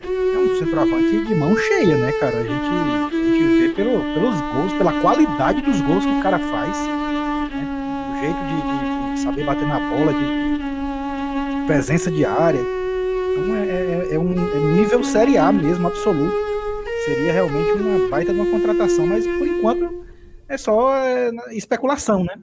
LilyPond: \new Staff \with { instrumentName = "viola" } { \time 4/4 \tempo 4 = 96 fis'4 e'4 a'2 | d'4 e'4 d'2~ | d'4 cis'4 d'2 | cis'2. d'4~ |
d'4 cis'2 fis'4~ | fis'2. gis'4 | cis'4 gis'2 ais'4 | gis'8 fis'8 f'2. | }